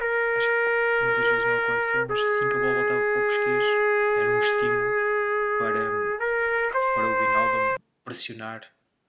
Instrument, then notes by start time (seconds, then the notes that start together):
trumpet
0.00 A#4
2.09 G#4
6.19 A#4
6.73 C5